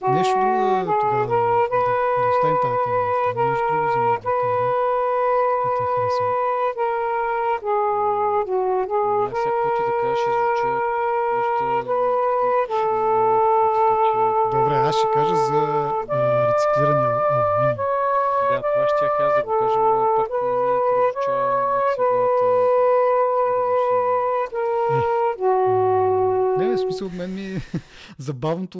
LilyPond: \new Staff \with { instrumentName = "saxophone" } { \time 4/4 \tempo 4 = 71 fis'4 gis'8 ais'8 b'2 | ais'4 b'2. | ais'4 gis'4 fis'8 gis'8 ais'4~ | ais'2 b'4 a'4~ |
a'2. d''4~ | d''4 cis''4 d''4 a'4 | b'4 cis''4 b'2~ | b'4 ais'4 fis'2 | }